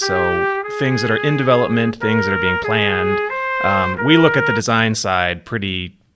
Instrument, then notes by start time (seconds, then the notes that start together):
trumpet
0.01 G4
0.63 G#4
2.00 A#4
2.64 G#4
3.29 C5
3.97 A#4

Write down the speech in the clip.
So things that are in development, things that are being planned. Um, we look at the design side pretty